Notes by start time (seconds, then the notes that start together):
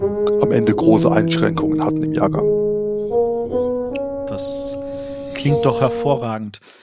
0.00 G#3
0.79 E3
1.54 D#3
2.34 G#3
3.10 A#3
3.51 B3
3.90 C#4
5.48 A#3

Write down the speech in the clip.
am Ende große Einschränkungen hatten im Jahrgang. Das klingt doch hervorragend.